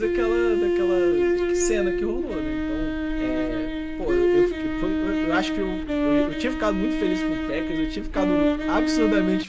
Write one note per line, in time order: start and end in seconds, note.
0.02 2.27 F4
2.28 4.07 D#4
4.07 4.51 F4
4.51 5.86 D#4
5.87 6.30 D4
6.30 8.10 D#4
8.15 8.58 D4
8.58 9.43 D#4